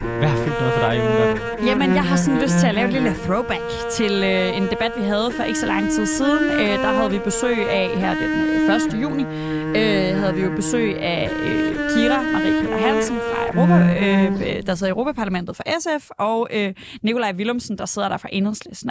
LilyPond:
\new Staff \with { instrumentName = "cello" } { \time 4/4 \tempo 4 = 133 ais,4 ais4 a4 ais8 gis8 | fis8 f8 dis8 f8 g8 dis8 ais4~ | ais2.~ ais8. dis'16~ | dis'4.~ dis'16 d'4 c'4 ais16~ |
ais4.~ ais16 dis'2 dis16~ | dis1~ | dis4 dis'4 d'4 dis'4 | a4 ais4 f4 g4 | }